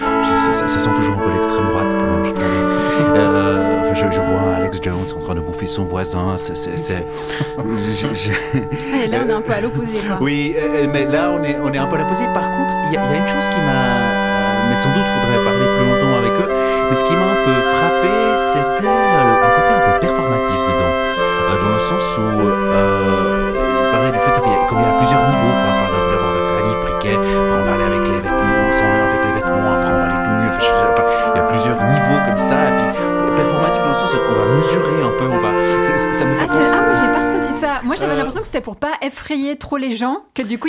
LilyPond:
<<
  \new Staff \with { instrumentName = "flute" } { \time 4/4 \tempo 4 = 51 a'8 b'8 cis''4 d''4 e''4 | fis''1~ | fis''2 a''4 g''4~ | g''4 d''4 e''4 f''4 |
g''8 f''8 e''4 d''2 | e''8 f''16 g''16 f''8 e''8 d''2 | c''2 d''4 dis''4 | d''4 c''2 ais'4 | }
  \new Staff \with { instrumentName = "oboe" } { \time 4/4 e'4 a'2.~ | a'1~ | a'2. b'4~ | b'2 c''2 |
d''4 c''2 b'4 | c''8 d''16 c''2~ c''16 b'4 | g'4 f'2 g'8 a'8 | ais'2 a'4 f'4 | }
  \new Staff \with { instrumentName = "clarinet" } { \time 4/4 cis'8 d'8 e'4 d'4. cis'8 | d'1~ | d'1~ | d'4 g'2.~ |
g'2 a'4 g'4~ | g'4 c'4 a'4 g'8 f'8 | e'4 c'4 ais4. c'8 | d'8 ais8 g'4 f'8 dis'8 d'4 | }
  \new Staff \with { instrumentName = "bassoon" } { \time 4/4 a,4 a8 g8 fis8 d8 a4 | d1~ | d4 d'4 fis4 g4~ | g2 c'2 |
b4 c'4 f4 g4 | c'8 b8 a8 g8 f4 g4 | c4 f4 ais8 a8 g4 | f4 e4 f4 ais,4 | }
>>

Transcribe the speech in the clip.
je- ça, ça- ça sent toujours un peu l'extrême droite quand même, je trouve. Euh, enfin, je, je vois Alex Jones en train de bouffer son voisin. C'est, c'est, c'est- je- je- Et là, on est un peu à l'opposé. quoi. oui, euh, euh, mais là, on est, on est un peu à l'opposé. Par contre, il y, a- il y a une chose qui m'a... euh, mais sans doute, faudrait parler plus longtemps avec eux. Mais ce qui m'a un peu frappé, c'était un côté un peu performatif dedans. Euh, dans le sens où euh, il parlait du fait qu'il y a- comme il y a plusieurs niveaux. Quoi. Enfin, d'abord avec la nive briquet, après on va aller avec les vêtements, sans, avec les vêtements, après on va aller tout nu. Enfin, je- enfin, il y a plusieurs niveaux comme ça. Et puis, performatif dans le sens, on va mesurer un peu, on va... Ça, me fait Ah, penser... ah, moi j'ai pas ressenti ça. Moi j'avais Euh, l'impression que c'était pour pas effrayer trop les gens, que du coup